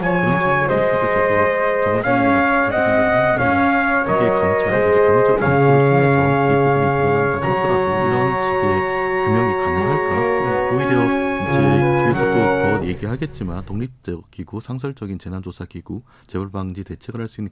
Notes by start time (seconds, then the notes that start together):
0.00 F3 G#4 C#5 G#5
0.32 F#3
0.68 G#3 C5 D#5
2.03 C#4 C#5 F5
2.69 C4 D#5 F#5
3.38 C#4 C#5 F5
4.04 F#3 A#4 D#5
4.71 G#3 G#4 C5
5.40 C#3 C#5 F5
7.42 F#3 F#4 A#5
9.80 G#3
10.13 A#3
10.45 B3
10.78 C#4 G#5
11.47 C#3 F4
11.80 B4
12.12 F#3 C#4 A#4 F#5